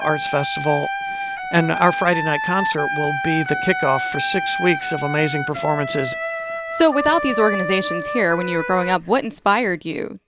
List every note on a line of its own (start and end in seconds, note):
0.00 1.37 G5
1.37 1.71 F#5
1.73 2.06 G5
2.06 2.75 A5
2.76 3.45 G5
3.45 4.13 F#5
4.13 4.81 G5
4.81 5.50 F#5
5.53 6.91 E5
6.91 8.29 D5
8.29 8.98 B4